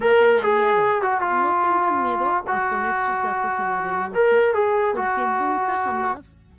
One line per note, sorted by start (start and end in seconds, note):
0.00 0.41 A#4
0.42 1.02 G#4
1.02 1.20 F#4
1.20 2.44 F4
2.47 4.11 F#4
4.14 4.54 A#4
4.54 4.95 G#4
4.96 6.17 F#4